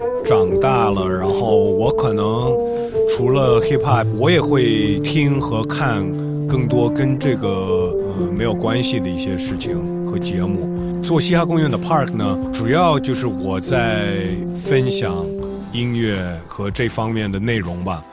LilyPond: \new Staff \with { instrumentName = "tuba" } { \time 4/4 \tempo 4 = 123 b8 a8 g4 fis8 g8 a4~ | a4 ais4 a8 g8 a4 | a,4 d2.~ | d4.~ d16 d'4 c'8 ais8 a16~ |
a16 g8 f4 c'2 f16~ | f1~ | f4 c'2. | f2 g2 | }